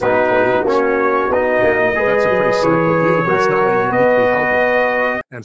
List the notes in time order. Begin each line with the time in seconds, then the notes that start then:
0.00 B3 D#4 F#4 B4
0.63 A#3 C#4 C#5
1.29 B3 D#4 D#5
1.62 A#3
1.94 G#3 G#4 B4
2.28 F#3
2.62 E3 C#5
3.25 F#3 F#4 A#4
3.88 B3 B4 D#5